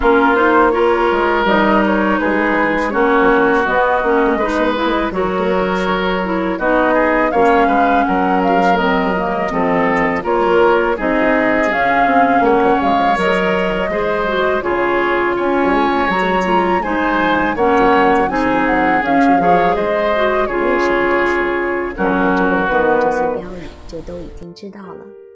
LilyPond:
<<
  \new Staff \with { instrumentName = "flute" } { \time 4/4 \tempo 4 = 82 ais'8 c''8 cis''4 dis''8 cis''8 b'4 | cis''4 dis''2 cis''4~ | cis''4 dis''4 f''4 fis''8 f''8 | dis''2 cis''4 dis''4 |
f''4 fis''8 f''8 dis''2 | cis''4 gis''4 ais''4 gis''4 | fis''4 gis''8 fis''8 f''4 dis''4 | cis''2 ais'4 b'4 | }
  \new Staff \with { instrumentName = "oboe" } { \time 4/4 f'4 ais'2 gis'4 | fis'2 b'4 ais'4~ | ais'4 fis'8 gis'8 cis''8 b'8 ais'4~ | ais'4 a'4 ais'4 gis'4~ |
gis'4 cis''2 c''4 | gis'4 cis''2 c''4 | cis''4 gis'4. cis''8 c''4 | gis'2 fis'2 | }
  \new Staff \with { instrumentName = "clarinet" } { \time 4/4 cis'8 dis'8 f'4 dis'2 | cis'4 b8 cis'8 dis'8 e'8 fis'4~ | fis'8 e'8 dis'4 cis'2 | c'8 ais8 c'4 f'4 dis'4 |
cis'2 ais'4 gis'8 fis'8 | f'2 fis'8 f'8 dis'4 | cis'4 dis'4 cis'8 gis'4 fis'8 | f'2 cis'4 b4 | }
  \new Staff \with { instrumentName = "bassoon" } { \time 4/4 ais4. gis8 g4 gis4 | ais4 b8 ais8 gis4 fis4~ | fis4 b4 ais8 gis8 fis4~ | fis4 f4 ais4 c'4 |
cis'8 c'8 ais8 gis8 fis4 gis4 | cis4 cis'4 fis4 gis4 | ais4 c'4 cis'8 f8 gis4 | cis2 fis4 dis4 | }
>>